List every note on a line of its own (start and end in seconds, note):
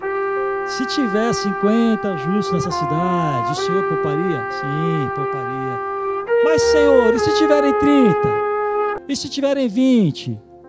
0.01 2.69 G4
2.69 3.57 F4
3.57 6.26 G4
6.27 7.16 A#4
7.17 8.96 G#4